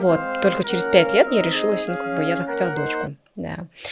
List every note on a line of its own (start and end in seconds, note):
0.00 0.65 G#3
0.00 0.64 C4
0.00 0.61 F5
0.06 0.63 C5
0.63 1.23 A#3
0.63 1.25 C#4
0.63 1.54 A#4
0.63 0.96 F#5
0.96 1.26 F5
1.23 1.84 C4
1.23 1.86 D#4
1.23 1.86 D#5
1.54 2.44 G#4
1.85 2.46 C#4
1.85 2.76 C#4
1.85 2.47 F5
2.46 3.06 A#3
2.46 2.76 A#4
2.46 3.07 F#5
2.76 3.07 D#4
2.76 3.06 C5